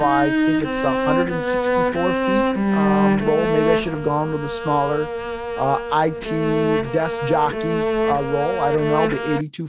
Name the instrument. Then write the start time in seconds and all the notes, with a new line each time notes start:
cello
0.00 D#4
0.63 C4
1.29 B3
1.95 C4
2.55 G3
3.20 A3
3.82 A#3
6.24 A3
6.84 A#3
7.52 A3
8.15 A#3
8.78 A3
9.12 A#3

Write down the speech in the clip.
I think it's 164 feet um, roll. Maybe I should have gone with a smaller uh, IT desk jockey uh, roll. I don't know the 82